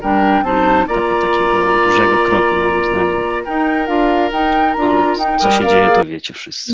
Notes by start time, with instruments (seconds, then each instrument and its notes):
0.00 bassoon G3, clarinet D4, oboe A#4, flute G5
0.42 bassoon C4, clarinet D#4, oboe C5, flute A5
0.87 bassoon A#3, clarinet F4, oboe D5, flute A#5
3.44 clarinet D#4, bassoon D#4, oboe A#4, flute G5
3.86 bassoon D4, clarinet F4, flute F5
4.31 bassoon D#4, clarinet D#4, flute G5
4.72 bassoon D4, clarinet F4, flute A#5
5.16 bassoon D#4, clarinet D#4, flute G5
5.39 bassoon G3, clarinet A#4, oboe D#5
5.60 bassoon A#3, oboe D5, flute F5
5.83 clarinet G#4